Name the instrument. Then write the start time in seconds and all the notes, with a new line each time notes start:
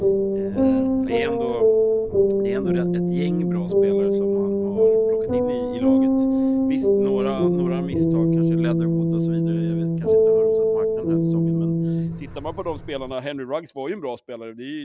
tuba
0.00 G3
0.56 C4
1.09 A#3
1.57 A3
2.12 G3
2.63 F3
3.69 G3
4.75 A3
5.28 B3
5.80 C4
6.81 G3
7.38 F3
7.92 E3
10.03 A3
11.03 E3